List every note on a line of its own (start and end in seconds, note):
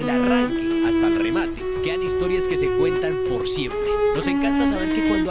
0.00 0.49 B3
0.49 1.55 E4
1.59 3.68 F#4
3.68 4.21 G#4
4.22 4.74 C#4
4.74 5.26 D#4